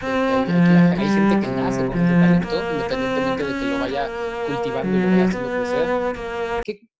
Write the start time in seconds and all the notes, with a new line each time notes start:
0.01 C4
0.47 F3
0.97 G3
1.42 C3
1.94 F3
2.43 A#3
2.91 C4
3.40 C#4
3.89 A#3
4.82 F#3
5.32 B3
6.15 A#3